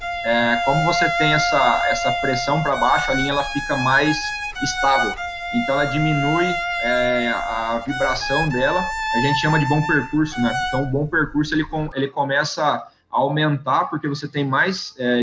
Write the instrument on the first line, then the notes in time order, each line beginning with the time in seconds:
violin
0.00 F5
2.72 F#5
3.31 G#5
4.55 F#5
5.17 F5
7.88 F#5
8.20 G#5
8.50 A5
10.31 F#5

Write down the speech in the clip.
É, como você tem essa, essa pressão para baixo, a linha ela fica mais estável. Então ela diminui é, a vibração dela, a gente chama de bom percurso, né? Então, o bom percurso ele, com, ele começa a aumentar porque você tem mais é,